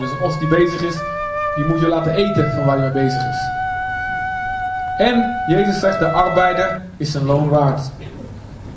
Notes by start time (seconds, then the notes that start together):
0.00 C#5
0.95 D5
1.96 E5
2.91 F#5
5.81 E5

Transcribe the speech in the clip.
Dus een os die bezig is, die moet je laten eten van waar hij mee bezig is. En Jezus zegt, de arbeider is zijn loon waard.